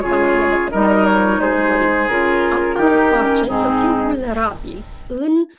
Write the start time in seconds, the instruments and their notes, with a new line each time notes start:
0.00 bassoon C#3, clarinet F4, oboe G#4, flute C#5
0.71 bassoon G3, clarinet D#4, oboe A#4, flute D#5
1.06 flute C#5
1.39 bassoon G#3, oboe G#4, flute C5
2.08 bassoon C#3, clarinet F4, flute A#4
2.76 bassoon D#3, clarinet D#4, oboe G4
3.12 clarinet C#4
3.46 bassoon G#2, clarinet C4, oboe D#4, flute G#4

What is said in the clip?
canalele pe care le, le urmărim. Asta ne face să fim vulnerabili în